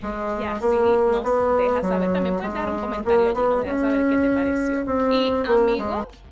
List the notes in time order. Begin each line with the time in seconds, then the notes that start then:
0.02 G#3
0.61 A#3
1.23 B3
1.81 F#3
2.42 G#3
3.05 A#3
3.34 B3
3.64 C#4
4.86 C4
5.46 A#3
5.77 G#3